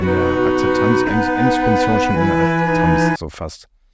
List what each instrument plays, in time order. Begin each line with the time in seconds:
0.00 cello B2, clarinet D#4, violin F#4, flute B4
1.07 cello B3, violin B4, flute F#5
2.13 cello E3, clarinet E4, flute G#5
2.64 clarinet D#4